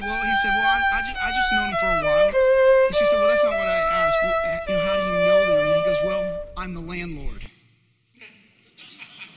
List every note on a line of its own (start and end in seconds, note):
0.00 1.14 G5
1.14 1.72 F#5
1.72 2.01 E5
2.01 2.31 D5
2.32 2.91 C5
2.92 3.50 D5
3.50 4.66 E5
4.66 6.43 D5